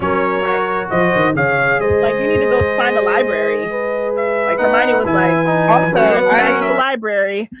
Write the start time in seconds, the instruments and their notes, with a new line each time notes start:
0.00 tuba F#3, trombone C#4, horn A#4, trumpet C#5
0.44 trombone F#4
0.89 tuba F3, horn C5, trumpet D#5
1.15 tuba D#3
1.34 tuba C#3, trombone G#4, horn C#5, trumpet F5
1.78 tuba G#3, horn C5, trumpet D#5
3.70 horn B4
4.15 trumpet E5
4.57 tuba B3, trombone D#4, trumpet F#5
5.04 tuba E3, trombone E4, trumpet G#5
5.45 trombone D#4
5.94 tuba F#3, trombone C#4, trumpet F#5
6.14 trombone B3
6.37 trombone C#4, horn A#4
6.61 trumpet E5